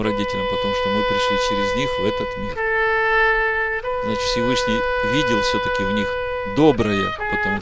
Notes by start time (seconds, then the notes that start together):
0.02 B4
2.55 A4
3.83 B4
6.78 D#5
7.18 G#4